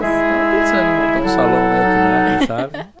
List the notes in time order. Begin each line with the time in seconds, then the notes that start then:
0.00 G#3 E4 G#4 E5
1.22 F#3 A4 F#5
1.81 D#4